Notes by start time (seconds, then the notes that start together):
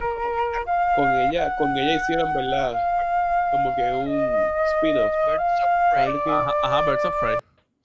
0.00 A#4
0.65 F5
1.35 F#5
2.71 F5
4.05 D#5
5.38 F5
6.05 D5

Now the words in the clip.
Como que está Con ella, con ella hicieron, ¿verdad? Como que un spin-off. Birds of Prey. Ajá, ajá, Birds of Prey.